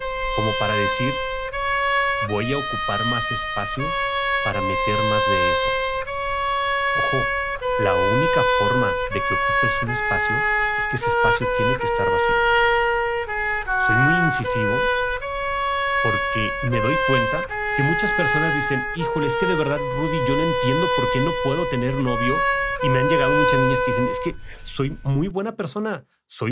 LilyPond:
\new Staff \with { instrumentName = "oboe" } { \time 4/4 \tempo 4 = 79 c''2 cis''4 dis''4~ | dis''4 cis''4 c''2 | cis''2 b'2 | cis''4 gis'4. ais'8 b'8 ais'8~ |
ais'4. gis'8 fis'4 b'4 | cis''2 c''4 gis'4~ | gis'4 ais'4 b'2~ | b'4 cis''4 b'2 | }